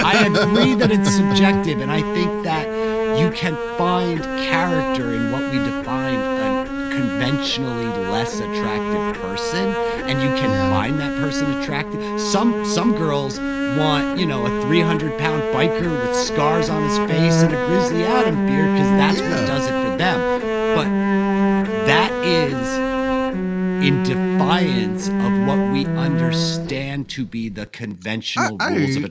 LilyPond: \new Staff \with { instrumentName = "cello" } { \time 4/4 \tempo 4 = 72 gis4 g4 gis4 a4 | ais4 c'4 cis'4 c'4 | cis'4 ais4 gis4 ais4 | c'4 cis'4 gis2 |
cis'4 gis4 a4 b8 a8 | gis8 e8 b8 a8 g4 c'4 | b8 a8 g4 a8 b8 c'4 | fis2 g4 e4 | }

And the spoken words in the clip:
I agree that it's subjective, and I think that you can find character in what we define a conventionally less attractive person and you can Yeah. find that person attractive some some girls want you know a 300 pound biker with scars on his face and a grizzly adam beard because mm, that's Yeah. what does it for them but that is in defiance of what we understand to be the conventional I- I rules of you.